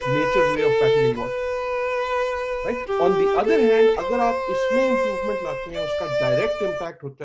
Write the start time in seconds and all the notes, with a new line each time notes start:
0.01 B4
0.56 A4
1.16 B4
2.86 G4
3.44 A4
3.98 C5
5.74 D5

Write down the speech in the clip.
nature way of packaging water right on the other hand अगर आप इसमें इंप्रूवमेंट लाते हैं, उसका डायरेक्ट इंपैक्ट होता